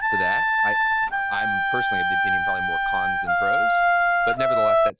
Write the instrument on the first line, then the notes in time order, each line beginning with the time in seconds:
clarinet
0.00 A5
1.10 G5
3.26 F5
4.36 E5